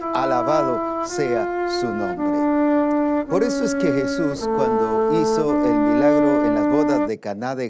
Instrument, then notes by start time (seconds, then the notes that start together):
bassoon
0.00 E4
1.09 F4
2.16 D4
3.27 C#4
4.40 A3
5.45 D4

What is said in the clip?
Alabado sea su nombre. Por eso es que Jesús, cuando hizo el milagro en las bodas de Caná de